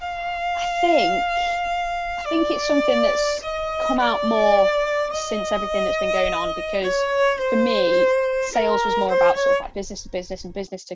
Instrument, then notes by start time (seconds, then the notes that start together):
violin
0.00 F5
2.25 D5
3.42 D#5
3.99 D5
5.10 D#5
6.83 C#5
7.38 C5
8.53 A#4
9.09 C5
9.34 C#5